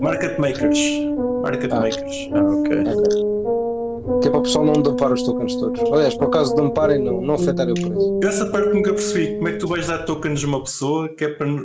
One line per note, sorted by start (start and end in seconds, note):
0.00 0.58 C#4
0.60 1.16 D4
1.16 1.72 B3
1.72 2.29 C#4
2.31 2.89 D4
2.89 3.44 G#3
3.44 4.02 A#3
4.07 5.77 B3
5.77 6.19 A#3
6.19 6.48 B3
6.48 6.77 A#3
6.82 7.07 G#3
7.07 7.36 F#3
7.37 7.94 F3
7.94 8.51 G3
8.51 9.66 G#3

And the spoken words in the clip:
Market makers. Market Ah. makers. Ah, ok. Ok. Que é para o pessoal não dampar os tokens todos. Aliás, por acaso de damparem, não, não afetarem o preço. Essa parte nunca percebi. Como é que tu vais dar tokens a uma pessoa que é para